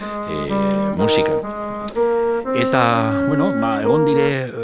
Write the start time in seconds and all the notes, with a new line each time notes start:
0.00 G#3
0.48 G3
0.96 D#3
1.41 G#3
1.94 A#3
2.44 C4
2.89 C#4
3.83 A#3